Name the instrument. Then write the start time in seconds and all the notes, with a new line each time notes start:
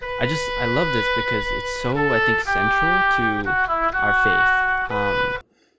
oboe
0.01 B4
1.95 A4
2.45 G4
3.44 F#4
3.67 E4
3.92 F#4
4.89 B4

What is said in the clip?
I just I love this because it's so I think central to our faith. Um,